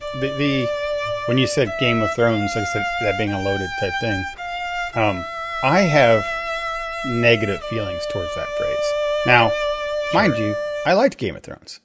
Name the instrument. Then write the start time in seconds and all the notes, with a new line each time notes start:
violin
0.00 D5
1.66 E5
2.17 F5
3.26 G5
4.37 F5
4.92 E5
7.61 D5